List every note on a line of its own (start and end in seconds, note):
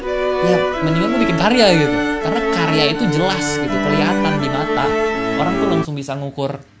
0.00 0.73 B3
0.00 0.74 F#4
0.00 1.10 B4
0.06 0.72 D5
0.72 1.48 C#4
0.72 1.44 E4
0.72 1.45 E5
1.10 3.66 A4
1.44 2.17 D4
1.44 2.21 D4
1.44 2.20 F#5
2.20 2.94 A3
2.20 2.95 C#4
2.20 2.93 E5
2.94 3.67 D3
2.94 5.11 D4
2.94 3.67 F#5
3.67 4.41 G3
3.67 4.38 B4
3.67 4.04 E5
4.05 4.21 F#5
4.21 4.38 G5
4.38 5.14 A3
4.38 5.48 A4
4.38 5.85 E5
5.11 5.85 A2
5.11 5.84 C#4
5.51 5.85 G4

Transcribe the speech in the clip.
Ya mendingan gue bikin karya gitu. Karena karya itu jelas gitu kelihatan di mata. Orang tuh langsung bisa ngukur